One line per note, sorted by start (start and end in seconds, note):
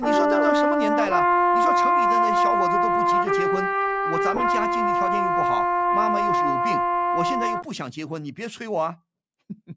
0.03 1.10 D4
1.10 3.26 F4
3.26 4.35 G4
4.37 7.63 F4